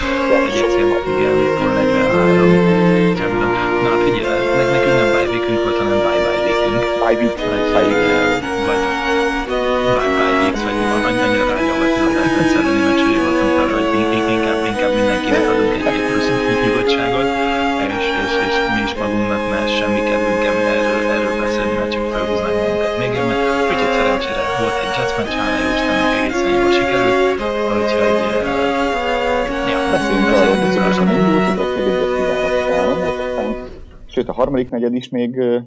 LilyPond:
<<
  \new Staff \with { instrumentName = "violin" } { \time 4/4 \tempo 4 = 57 cis''4 c''2 ais'4 | f''4 d''2 dis''8 f''8 | fis''4 dis''8 e''8 fis''4 gis''4~ | gis''4 fis''2 gis''4 |
f''4 g''4 gis''2~ | gis''4 dis''4 f''4 fis''4 | gis''4 f''4 dis''4 f''4 | fis''4. e''8 dis''2 | }
  \new Staff \with { instrumentName = "violin" } { \time 4/4 c''8 ais'4. a'4 f'4 | c''4 ais'2 gis'4 | ais'4 fis'4 b'2 | cis''2 b'8 a'8 gis'4~ |
gis'4 ais'4 c''2~ | c''2 cis''2 | dis''4 cis''4 c''4 cis''4~ | cis''4 b'8 ais'8 b'2 | }
  \new Staff \with { instrumentName = "viola" } { \time 4/4 cis'8 f'8 fis'8 c'8 f'8 dis'8 d'4 | f'2. dis'4 | cis'4 b8 cis'8 dis'4 e'4~ | e'2 dis'2 |
cis'2 dis'2~ | dis'4 gis'2 ais'4 | dis'4 f'8 fis'8 gis'2 | cis'4 fis'2. | }
  \new Staff \with { instrumentName = "cello" } { \time 4/4 ais4 dis4 f4 ais,4 | a4 ais2 b4 | ais4 b8 ais8 gis8 b8 e'8 dis'8 | cis'8 b8 a4 b4 c'4 |
cis'4 ais4 gis2~ | gis2 cis'8 c'8 ais4 | c'4 cis'4 gis4 cis'8 b8 | ais8 gis8 fis4 b2 | }
>>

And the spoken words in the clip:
Egyébként igen, Paul 43, ha semmi gond. Na figyelj, nekünk nem bye volt, hanem bye-bye weekünk. Bye weeks. Vagy, bye week. vagy bye bye weeks, vagy annyira trágya volt ez a Titans elleni meccs, hogy voltunk vele, hogy inkább, inkább mindenkinek adunk egy hét plusz nyugodtságot, és, és, és mi is magunknak, mert semmi kedvünk erről, erről beszélni, mert csak fölhúznánk magunkat még jobban. Úgyhogy szerencsére volt egy Jets meccs, hála jó Istennek egészen jól sikerült, úgyhogy ja, Beszéljünk arról, hogy indult, ugye a fél 13-13 volt, aztán sőt a harmadik negyed is még,